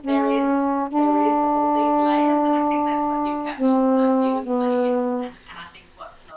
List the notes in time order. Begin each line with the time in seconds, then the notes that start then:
0.00 C#4
0.89 D4
3.55 C4
4.42 B3